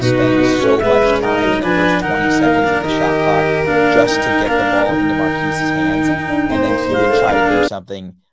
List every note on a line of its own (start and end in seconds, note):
0.00 0.38 B2
0.00 0.59 D#4
0.00 0.82 F#4
0.00 0.77 B4
0.38 0.58 B3
0.59 0.80 A3
0.59 0.79 C#4
0.77 1.41 G#3
0.77 1.02 B3
0.77 1.21 B4
0.77 1.18 E5
1.03 1.22 C#4
1.21 1.62 D#4
1.21 1.61 A#4
1.21 1.63 D#5
1.42 1.62 F#3
1.62 2.03 F3
1.62 2.02 D4
1.62 2.02 B4
1.62 2.01 G#5
2.01 2.43 D#3
2.01 2.63 D#4
2.01 6.48 A#4
2.01 2.41 F#5
2.41 2.81 A#3
2.41 2.82 F5
2.64 2.84 D4
2.81 3.62 D#3
2.81 3.65 G4
2.81 3.63 D#5
3.65 4.07 A#3
3.65 4.06 D4
3.65 4.05 F5
4.05 4.46 D#4
4.05 4.47 D#4
4.05 4.46 G5
4.47 4.87 A#3
4.47 4.86 D4
4.47 4.86 F5
4.86 6.08 D#3
4.86 7.09 D#4
4.86 6.88 G5
6.08 6.27 D#4
6.27 6.48 D4
6.49 6.67 C4
6.49 7.30 C5
6.67 6.87 A#3
6.90 7.09 G#3
6.90 7.68 F5
7.09 7.29 A3
7.09 7.19 D4
7.19 7.29 C4
7.30 7.51 A#3
7.30 7.68 D4
7.30 7.49 A#4
7.49 7.68 B3
7.49 7.68 G#4